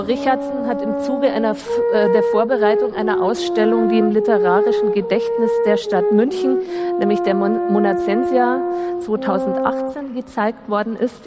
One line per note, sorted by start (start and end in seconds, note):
0.00 1.66 C#4
1.66 2.48 A#4
2.48 2.90 G#4
2.92 3.33 F#4
3.33 4.13 F4
4.13 4.97 G#4
5.00 5.83 A#4
5.83 6.25 G#4
6.27 6.66 F#4
6.66 9.13 F4
9.13 9.97 C4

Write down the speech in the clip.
Richardson hat im Zuge einer, äh, der Vorbereitung einer Ausstellung, die im literarischen Gedächtnis der Stadt München, nämlich der Monazensia 2018 gezeigt worden ist,